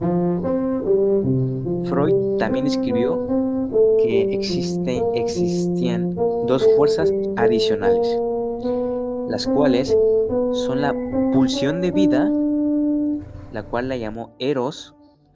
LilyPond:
\new Staff \with { instrumentName = "tuba" } { \time 4/4 \tempo 4 = 146 f4 c'4 g4 c4 | f4 g4 c'4 b4 | c'4 a4 g4 f4 | ais4 f2 ais4 |
a4 g4 a4 ais4~ | ais4 b2 c'4 | a4 b2 c'4 | cis'4 d'2. | }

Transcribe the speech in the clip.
Freud también escribió que existían dos fuerzas adicionales, las cuales son la pulsión de vida, la cual la llamó Eros,